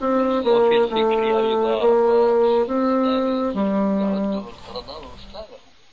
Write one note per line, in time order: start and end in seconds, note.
0.00 0.43 C4
0.43 0.87 A#3
0.89 1.78 A3
1.80 2.66 A#3
2.66 3.54 C4
3.54 4.42 G3